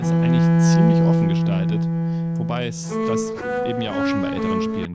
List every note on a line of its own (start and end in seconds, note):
0.00 2.89 E3
2.89 3.38 A3
3.40 3.88 B3
3.89 4.36 C#4
4.36 4.85 A3